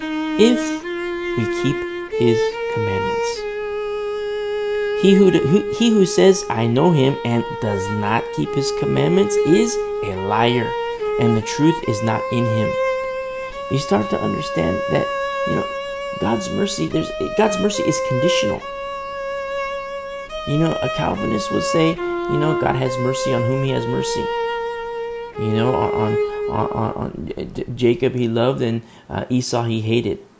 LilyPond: \new Staff \with { instrumentName = "violin" } { \time 4/4 \tempo 4 = 71 dis'4 f'4. a'8 ais'4 | gis'1 | ais'2 gis'2 | ais'4 gis'8 ais'8 c''2 |
cis''1 | dis''4 c''4 cis''2 | dis''4 cis''4 f'4 c''4 | ais'2 gis'2 | }